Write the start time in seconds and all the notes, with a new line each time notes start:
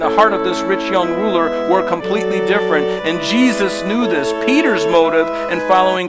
0.00 A3 C#4 E4 A4
0.99 G#3 B3 E5
1.98 F#3 F#4 A4 D5
2.98 G#3 E4 B4
3.98 A3 A4 C#5
4.99 G#3 B4 E5
5.50 D#4 G#5